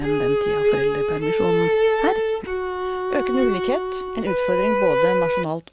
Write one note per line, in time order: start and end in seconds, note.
0.03 1.20 G#4
1.20 2.42 A4
2.45 4.25 F#4
4.25 5.44 B4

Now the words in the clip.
enn den tida foreldrepermisjonen er. Økende ulikhet, en utfordring både nasjonalt